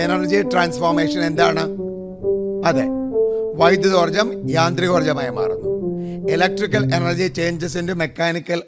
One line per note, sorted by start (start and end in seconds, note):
0.00 0.43 D4
0.43 0.87 B3
0.87 1.32 D4
1.35 1.76 G3
1.76 2.21 F#3
2.22 2.66 G3
2.70 3.11 C4
3.11 3.56 A3
3.57 4.42 G3
4.42 4.87 C3
4.92 5.14 C4
5.14 5.35 B3
5.35 5.57 A3
5.62 5.81 G3
5.81 6.22 F3
6.22 6.67 G3
6.71 7.16 C3